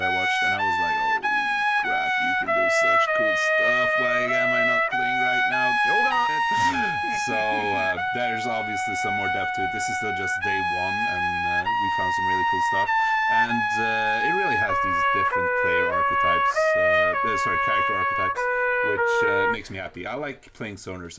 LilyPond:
\new Staff \with { instrumentName = "trumpet" } { \time 4/4 \tempo 4 = 98 fis''4 a''4 gis''4 fis''4 | e''4 dis''2 e''4 | fis''4 gis''4 ais''4 gis''4~ | gis''4 fis''2.~ |
fis''4 gis''2 ais''4~ | ais''4 a''4 gis''2 | cis''4 b'4 cis''4 dis''4 | cis''2 b'4 ais'4 | }